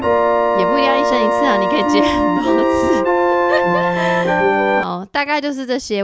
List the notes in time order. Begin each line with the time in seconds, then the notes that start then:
0.00 A#3 F4 D5 A#5
1.83 D4
2.43 E4 G4 C5
3.04 F4 A5
3.64 F3
3.94 E4
4.26 D4 G5
4.39 G3
4.56 B4